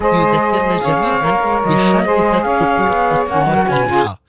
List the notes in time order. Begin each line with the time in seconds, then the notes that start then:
0.00 G#3 G#4 C5 D#5
0.80 C#4 C#5 F5
1.02 C4
1.22 A#3 A#4
1.43 G#3
1.63 F#3 D#5
2.04 G#3 G#4 C5
2.42 C#4 C#5 F5
2.87 B3
3.26 A#3 C#4 F#5
3.45 F#3 F#4 B4
3.55 A#4
3.68 C#4 B4 G#5
3.85 C#3 F4 G#4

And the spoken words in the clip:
يذكرنا جميعا بحادثة سقوط أسوار أريحة.